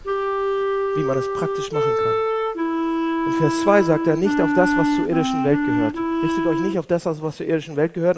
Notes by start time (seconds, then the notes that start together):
0.04 G4
1.71 A4
2.55 E4
4.23 D4
5.09 C4
5.49 D4
5.93 E4